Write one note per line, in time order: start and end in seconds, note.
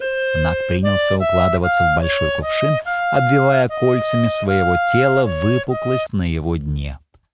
0.00 0.81 C5
0.82 1.19 D5
1.19 1.59 E5
1.62 2.01 F5
2.01 2.41 C#5
2.41 2.82 D#5
2.84 3.65 F5
3.69 4.47 D#5
4.47 5.24 F5
5.24 5.65 C#5
5.68 6.07 D#5